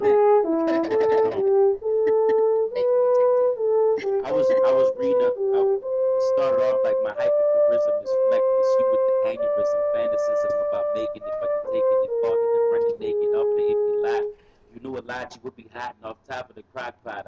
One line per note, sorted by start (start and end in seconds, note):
0.01 0.44 G#4
0.44 0.88 E4
0.88 1.32 A4
1.33 1.78 G4
1.81 2.71 A4
2.71 3.56 B4
3.56 4.01 A4
4.02 4.24 G4
4.28 4.95 C5
4.95 5.35 B4
5.35 5.80 G4
5.82 7.15 C5
7.15 8.04 D5
8.05 9.36 C5
9.36 11.15 D5
11.20 11.42 D#5
11.42 11.64 D5
11.65 12.08 C5
12.08 12.97 A#4
13.00 14.34 G#4